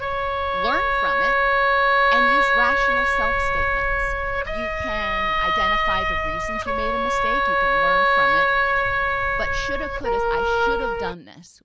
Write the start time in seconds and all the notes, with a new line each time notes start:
0.00 C#5
4.46 D#5
6.65 C#5
10.04 A#4